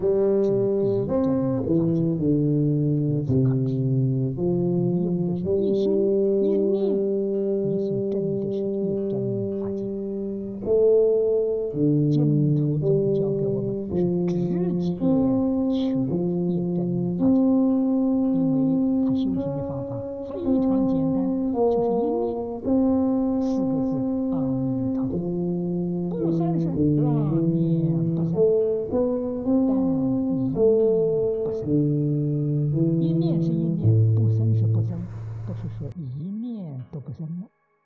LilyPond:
\new Staff \with { instrumentName = "tuba" } { \time 4/4 \tempo 4 = 55 g4 c'8 e8 d4 c4 | f4 g2.~ | g4.~ g16 a4 d4 g16~ | g8. f4 c'4 f4 c'16~ |
c'4.~ c'16 cis'4 c'4 ais16~ | ais8. c'2~ c'16 f4 | e8 d8 e4 a8 b8 c'4 | a4 d4 e4 a,4 | }